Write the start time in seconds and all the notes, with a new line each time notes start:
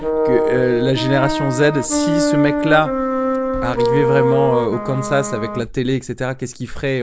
0.00 D#3
0.93 D#4
1.88 D4
2.83 C4
3.74 A#3
4.70 G#3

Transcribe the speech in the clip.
que euh, la génération Z, si ce mec-là arrivait vraiment euh, au Kansas avec la télé, etc., qu'est-ce qu'il ferait?